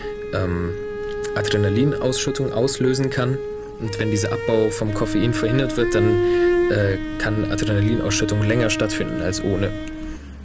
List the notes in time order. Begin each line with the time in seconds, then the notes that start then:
0.00 G#4
3.84 A#4
4.87 D#4
5.80 F4
6.76 D#4